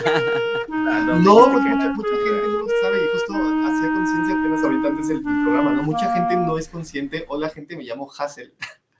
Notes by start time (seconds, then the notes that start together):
0.00 A#4
0.68 D#4
1.32 C#4
2.00 G#4
2.64 A#4
3.29 D#4
5.21 D4
5.89 A#3